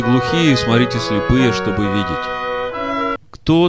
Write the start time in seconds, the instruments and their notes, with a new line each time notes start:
0.00 bassoon B3, trombone F#4, clarinet B4, oboe D#5
0.25 bassoon A#3
0.45 bassoon G#3, trombone G#4
0.68 bassoon F#3
0.90 bassoon E3, oboe C#5
1.34 bassoon F#3, trombone F#4, clarinet A#4
1.80 bassoon B3, clarinet B4, oboe D#5
2.71 bassoon C#4, trombone E4, oboe E5
2.96 clarinet A#4